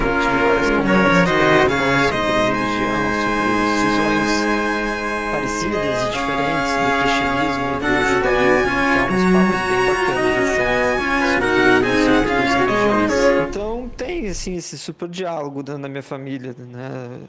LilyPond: <<
  \new Staff \with { instrumentName = "violin" } { \time 4/4 \tempo 4 = 142 ais'2 cis''4 dis''4 | f''4 dis''4 gis''2~ | gis''1~ | gis''4. dis''4 f''4.~ |
f''2~ f''8 fis''4 gis''8~ | gis''4. ais''2~ ais''8~ | ais''4 gis''2 fis''4 | gis''8 fis''8 f''4 dis''4 cis''4 | }
  \new Staff \with { instrumentName = "trumpet" } { \time 4/4 f'2 ais'4 c''4 | cis''4 c''2.~ | c''1~ | c''2~ c''8 cis''4.~ |
cis''2~ cis''8 a'4 d''8~ | d''8 cis''2.~ cis''8 | dis''2 cis''8 b'8 ais'4 | gis'4. cis''4 c''8 gis'4 | }
  \new Staff \with { instrumentName = "cello" } { \time 4/4 cis'2. fis'4 | gis'4 dis'2.~ | dis'1~ | dis'4. gis'2~ gis'8~ |
gis'2~ gis'8 fis'4.~ | fis'8 f'4 fis'2~ fis'8~ | fis'2 f'4 fis'4 | dis'4 f'8. fis'16 gis'8 dis'8 f'4 | }
  \new Staff \with { instrumentName = "cello" } { \time 4/4 ais4. gis8 fis8 f8 dis4 | cis4 gis2.~ | gis1~ | gis2~ gis8 cis'4.~ |
cis'2~ cis'8 d'8 cis'8 b8~ | b8 cis'4 fis4 fis'4 f'8 | dis'8 cis'8 b4 cis'4 dis'4 | c'4 cis'4 gis4 cis'4 | }
>>